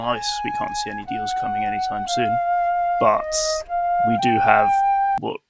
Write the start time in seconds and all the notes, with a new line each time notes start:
0.00 G#5
1.05 F#5
2.06 F5
3.10 D#5
3.68 F5
4.18 G5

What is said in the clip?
ice. We can't see any deals coming anytime soon." But we do have what